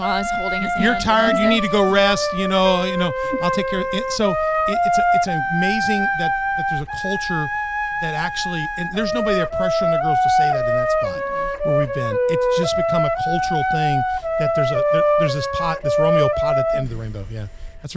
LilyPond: \new Staff \with { instrumentName = "flute" } { \time 4/4 \tempo 4 = 114 f''2 e''4 d''4~ | d''4 c''2. | dis''4 f''4 g''2~ | g''4 gis''2.~ |
gis''4 dis''4 e''4 fis''4 | dis''4 cis''4 d''8 cis''8 b'4 | e''4 fis''2 e''4 | d''4 cis''4 d''4 e''4 | }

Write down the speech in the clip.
while I was holding his hand. you're when tired. You need to go rest. You know. You know. I'll take care. of it. So it, it's a, it's amazing that that there's a culture that actually and there's nobody there pressuring the girls to say that in that spot where we've been. It's just become a cultural thing that there's a there, there's this pot this Romeo pot at the end of the rainbow. Yeah, that's